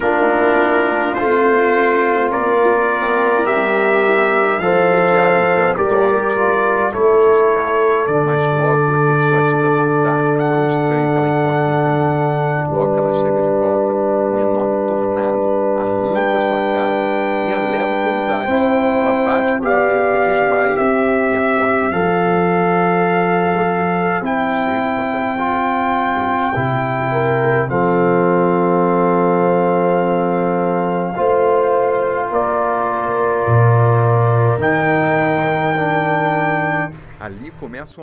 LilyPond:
<<
  \new Staff \with { instrumentName = "trumpet" } { \time 4/4 \tempo 4 = 52 ais'4 c''4 d''4 e''4 | f''4 d''4 cis''4 d''4~ | d''4 fis''2 d''4~ | d''2 g''2~ |
g''4 f''4 e''4 f''4~ | f''4 g''2. | f''1 | d''2 g''2 | }
  \new Staff \with { instrumentName = "horn" } { \time 4/4 f'2 ais'2 | c''4 ais'4 a'2~ | a'2. b'4~ | b'1 |
c''4 d''4 c''2~ | c''2.~ c''8 ais'8 | a'2. c''4 | ais'1 | }
  \new Staff \with { instrumentName = "trombone" } { \time 4/4 d'4 f'2 g'4 | a'4 g'8 f'8 e'4 d'4~ | d'1~ | d'1 |
e'4 g'2 a'4~ | a'4 e'4 f'4 e'4 | c'2. f'4~ | f'2 dis'4 d'4 | }
  \new Staff \with { instrumentName = "tuba" } { \time 4/4 ais4 a4 ais4 g4 | f4 g4 a4 d4~ | d2. g4~ | g1 |
c'4 b4 c'4 f4~ | f4 c'2 c4 | f2. a4 | ais4 ais,4 dis2 | }
>>